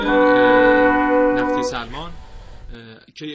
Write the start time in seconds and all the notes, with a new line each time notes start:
0.00 B3 D4 F#4 B4